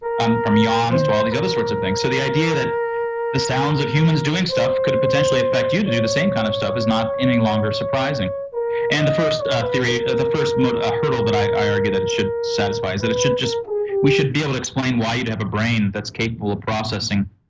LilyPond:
\new Staff \with { instrumentName = "horn" } { \time 4/4 \tempo 4 = 134 ais'2 c''4 ais'4~ | ais'1~ | ais'2 c''2~ | c''4 cis''2.~ |
cis''2. ais'4 | dis''4 cis''8 b'8 ais'2~ | ais'1~ | ais'4 b'4 ais'8 gis'8 g'4 | }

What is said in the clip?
um, from yawns to all these other sorts of things. So the idea that the sounds of humans doing stuff could potentially affect you to do the same kind of stuff is not any longer surprising. And the first uh, theory, uh, the first mo- uh, hurdle that I, I, argue that it should satisfy is that it should just, we should be able to explain why you'd have a brain that's capable of processing